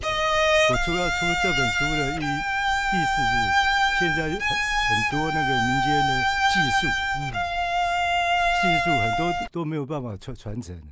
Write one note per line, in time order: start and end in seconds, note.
0.02 0.73 D#5
0.73 2.20 F5
2.21 4.39 G5
4.39 5.11 G#5
5.11 7.31 G5
7.33 9.48 F5